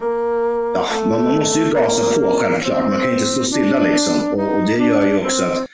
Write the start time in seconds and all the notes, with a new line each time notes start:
0.00 A#3
0.88 A3
1.73 A#3
2.62 C4
3.50 D4
4.37 D#4
4.77 D4
5.23 C4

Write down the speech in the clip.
ja, man, man, måste ju gasa på självklart. Man kan inte stå stilla liksom. Och, och, det gör ju också att